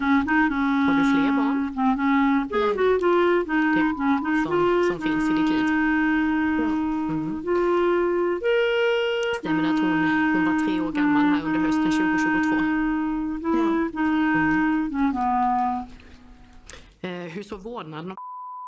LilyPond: \new Staff \with { instrumentName = "clarinet" } { \time 4/4 \tempo 4 = 121 cis'8 dis'8 cis'2~ cis'8 c'8 | cis'4 gis'8 fis'8 f'4 dis'4 | cis'8 dis'8 f'4 dis'2~ | dis'2. f'4~ |
f'4 ais'2 dis'4~ | dis'2 d'4 dis'4~ | dis'2. e'4 | dis'2 cis'8 b4. | }